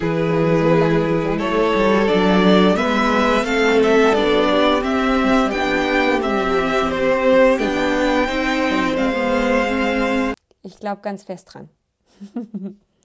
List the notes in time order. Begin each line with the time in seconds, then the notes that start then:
0.00 E3 E4 G#4 B4
1.38 A3 A4 C#5
1.75 G3
2.07 F#3 D4 D5
2.76 G#3 B3 B4 E5
3.43 A3 C4 A4 F5
3.82 E5
4.14 B3 D4 D5
4.50 G4
4.80 C4 E5
5.50 B3 D4 G5
6.20 C4 E5
6.90 C5
7.58 B3 D4 G5
8.26 C4 D#4 C5
8.95 G#3 C4 F5
9.14 B3
9.66 C4